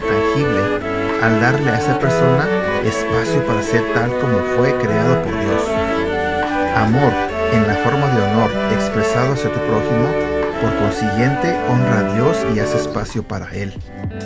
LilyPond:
<<
  \new Staff \with { instrumentName = "flute" } { \time 4/4 \tempo 4 = 148 cis''4 d''4 e''2 | fis''4 e''4 d''4 cis''4 | b'4 cis''4 dis''2 | e''4 cis''8 d''8 e''4 fis''4 |
g''4 fis''4 e''4 fis''4~ | fis''4 e''2 d''4~ | d''2 e''4 fis''4~ | fis''4 e''2 d''4 | }
  \new Staff \with { instrumentName = "violin" } { \time 4/4 a'4. gis'8 a'2~ | a'4 gis'4 a'8 b'8 cis''8 a'8 | gis'8 b'8 a'8 gis'8 fis'2 | gis'4 e'4 a'2 |
b'4 a'8 b'8 cis''4 d''4~ | d''2 cis''4 a'4~ | a'1 | b'2 a'8 g'8 fis'4 | }
  \new Staff \with { instrumentName = "cello" } { \time 4/4 e'4 d'4 e'2 | d'8 cis'8 b4 fis'4 e'4~ | e'2 b2~ | b4 a4. e'8 d'4~ |
d'8 e'8 fis'8 g'8 a'2 | b'2 a'8 g'8 fis'4~ | fis'2 e'4 d'4~ | d'2 cis'4 a4 | }
  \new Staff \with { instrumentName = "cello" } { \time 4/4 a4 b4 cis'4 a4 | d4 e4 fis8 gis8 a4 | e8 gis8 a4 b4 b,4 | e4 a8 b8 cis'4 d'4 |
b8 cis'8 d'4 a4 d'8 cis'8 | b8 a8 g4 a4 d4~ | d2 cis'4 d'8 cis'8 | b8 a8 g4 a4 d4 | }
>>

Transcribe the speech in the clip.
tangible al darle a esa persona espacio para ser tal como fue creado por Dios. Amor en la forma de honor expresado hacia tu prójimo, por consiguiente honra a Dios y hace espacio para Él.